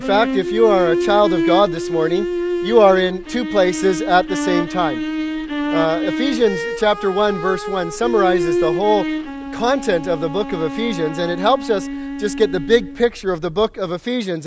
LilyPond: \new Staff \with { instrumentName = "viola" } { \time 4/4 \tempo 4 = 148 c'4 f'2 e'4 | f'1 | dis'2~ dis'8 d'4 dis'8~ | dis'4. d'4 dis'4~ dis'16 ais'16~ |
ais'8. gis'2. f'16~ | f'4.~ f'16 dis'4 cis'4~ cis'16~ | cis'1~ | cis'1 | }